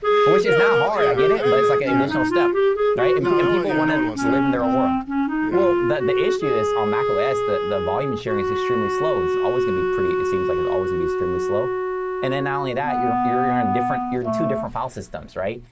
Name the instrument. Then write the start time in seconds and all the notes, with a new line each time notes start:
clarinet
0.02 G#4
0.43 A#4
0.94 G#4
1.15 G4
1.38 G#4
1.83 C#4
2.07 D#4
2.30 F4
2.53 G4
2.75 G#4
2.96 F#4
3.21 F4
3.65 D#4
4.14 C#4
4.57 C4
5.07 C#4
5.27 D#4
5.50 F4
5.96 F#4
6.38 G#4
8.25 F#4
12.83 B3
14.21 A3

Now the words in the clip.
which is No, not no, hard. I get it, but it's like an and- additional yeah. step, right? And, No, and no, people yeah, want to one live that. in their own Yeah. world. Yeah. Well, the, the issue is on Mac OS, the, the volume sharing is extremely slow. It's always going to be pretty. It seems like it's always going to be extremely slow. And then not only that, you're you're you're in different. You're in two different file systems, right?